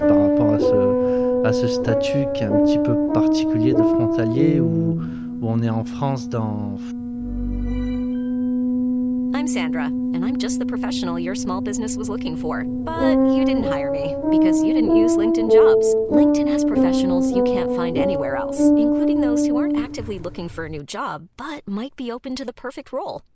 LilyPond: \new Staff \with { instrumentName = "tuba" } { \time 4/4 \tempo 4 = 97 d'4 b2 cis'4 | d'4 dis'4 e'4 e4 | b1~ | b1~ |
b1~ | b4 c'4 cis'4 dis'4 | e'4 a4 d'4 c'4 | b4 cis'4 d'2 | }